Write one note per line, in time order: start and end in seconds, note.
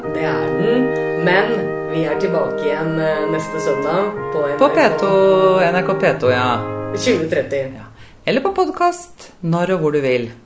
0.00 2.09 D#3
0.00 2.07 A#3
0.00 2.07 G4
0.00 2.09 D#5
2.08 3.11 G3
2.08 4.15 D#4
2.08 3.10 A#4
2.08 3.13 A#4
3.10 4.14 G#3
3.10 5.16 G#4
3.10 4.14 C5
4.15 5.19 C#3
4.15 5.19 F4
4.15 6.22 A#4
5.16 6.23 D#3
5.16 5.70 D#4
5.16 6.19 G4
5.70 6.21 C#4
6.21 7.27 G#2
6.21 7.25 C4
6.21 7.27 D#4
6.21 7.26 G#4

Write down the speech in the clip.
Det er den. Men vi er tilbake igjen eh, neste søndag på NRK På P2, NRK P2, ja. 2030. ja. Eller på podkast når og hvor du vil.